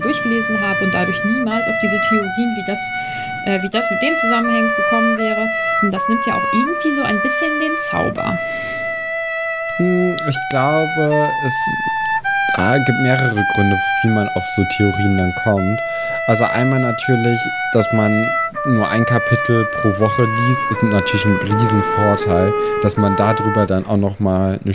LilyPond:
\new Staff \with { instrumentName = "trumpet" } { \time 4/4 \tempo 4 = 81 d''2 e''4 fis''4~ | fis''4 e''4 d''4 e''4 | cis''4 d''2 e''4~ | e''2 fis''4 a''4~ |
a''8 g''8 fis''4 g''4 fis''4~ | fis''4 e''2 fis''4 | e''4 d''2 cis''4 | b'4 a'4 gis'4 a'4 | }